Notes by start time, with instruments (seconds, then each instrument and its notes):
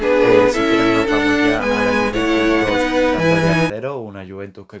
0.00 cello B3, viola D4, violin G#4 B4
0.52 cello C#4, viola E4, violin A4 E5
1.07 viola D4, cello D4, violin F#5
1.57 cello G#3, viola B3, violin B4 G#5
2.13 cello A3, viola E4, violin C#5 F#5
2.64 cello B3, viola D#4, violin B4
3.17 cello E3, viola E4, violin G#5
3.45 viola D#4